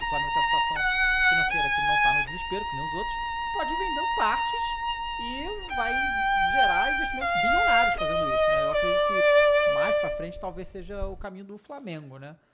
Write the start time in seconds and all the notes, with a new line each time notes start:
0.00 A#5
0.75 F#5
1.50 G#5
2.26 A#5
5.69 G5
7.20 F5
7.97 D#5
8.73 D5